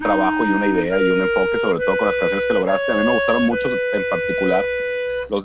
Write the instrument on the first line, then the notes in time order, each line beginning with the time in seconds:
clarinet
0.00 D#4
0.87 A#4
1.77 B4
2.65 C#5
3.51 B4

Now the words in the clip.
trabajo y una idea y un enfoque, sobre todo con las canciones que lograste. A mí me gustaron mucho en particular los